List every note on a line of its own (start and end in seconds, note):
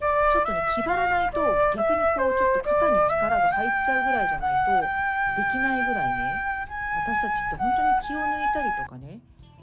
0.00 0.44 D5
0.44 0.87 E5
0.87 1.31 F5
1.32 1.76 D5
1.76 2.18 E5
2.18 2.62 C5
2.65 3.09 D5
3.09 3.29 E5
3.29 3.51 F5
3.51 4.38 G5
4.40 4.81 F#5
4.81 6.67 G5
6.67 7.55 G#5
7.57 8.00 F#5
8.02 8.87 G#5